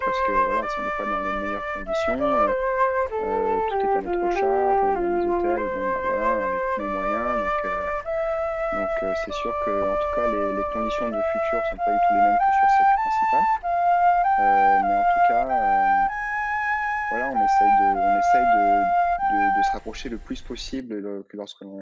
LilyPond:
\new Staff \with { instrumentName = "flute" } { \time 4/4 \tempo 4 = 97 c''4 d''2 e''8 d''8 | c''4 a'4 g'8 f'8 g'4 | f'4 c''2 d''4~ | d''4 e''2 d''4~ |
d''2 e''4 f''4 | g''4 a''4 f''4 g''4 | f''4 g''4 gis''2 | g''4 f''2 g''4 | }